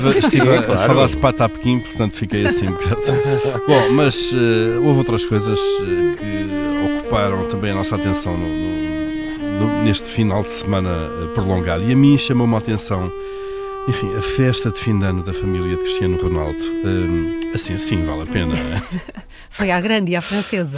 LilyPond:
\new Staff \with { instrumentName = "viola" } { \time 4/4 \tempo 4 = 102 dis'1 | f'8 g'8 gis'4 g'4 f'4~ | f'4 g'4 f'8 dis'8 d'4 | ais4 dis'8 d'8 dis'2 |
d'4 ais2.~ | ais2 g'2~ | g'2 fis'2 | e'2 dis'4 b4 | }